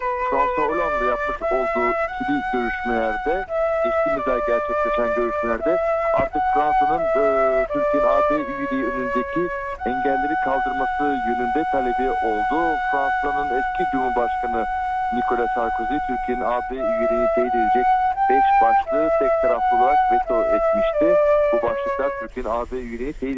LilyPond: \new Staff \with { instrumentName = "flute" } { \time 4/4 \tempo 4 = 86 b'4 d''4 e''4 fis''4~ | fis''4 e''4 d''2 | e''4 fis''4 e''4 d''4 | cis''2 fis''2~ |
fis''1~ | fis''1 | e''4 fis''4 g''4 e''4 | fis''4 e''4 d''4 cis''4 | }